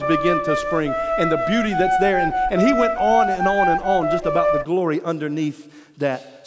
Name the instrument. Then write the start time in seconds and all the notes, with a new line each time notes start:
flute
0.00 D5
0.85 E5
1.68 F#5
2.11 G5
2.30 F#5
2.54 E5
2.95 F#5
3.38 G5
3.81 F#5
4.01 E5
4.22 D5